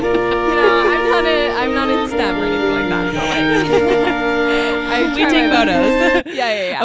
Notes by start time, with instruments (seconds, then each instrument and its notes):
0.00 tuba A#3, viola F4, violin A#4, oboe D5
1.57 tuba C4, viola D#4, oboe D#5
1.82 violin A4
2.09 tuba A#3, viola D4, violin A#4, oboe F5
2.35 tuba G#3
2.59 tuba G3
2.84 tuba F3
3.12 tuba D#3, viola D#4, oboe G5
3.63 tuba A#3, viola D4, oboe F5
5.17 viola D#4, tuba D#4, oboe G5
5.44 tuba D4
5.71 tuba C4, violin C5, oboe A5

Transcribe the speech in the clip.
you know, I'm not in, I'm not in STEM or anything like that. So like, I we take photos. Yeah, yeah, yeah.